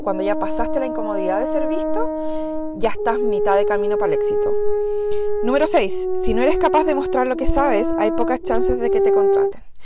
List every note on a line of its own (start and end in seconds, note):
0.00 2.93 D#4
2.95 5.85 G#4
5.85 7.29 F#4
7.29 8.39 E4
8.42 8.78 F#4
8.78 9.52 G4